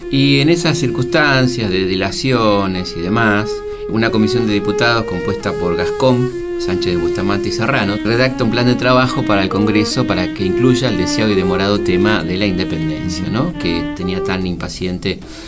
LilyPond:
\new Staff \with { instrumentName = "viola" } { \time 4/4 \tempo 4 = 133 f'1~ | f'4 dis'4 gis'2~ | gis'4 fis'4 gis'4 ais'4 | gis'4. fis'8 f'2~ |
f'4 dis'4 cis'2 | dis'4 ais4 dis'4 f'4 | d'4 g'4 f'4 dis'4~ | dis'2 d'4 g'4 | }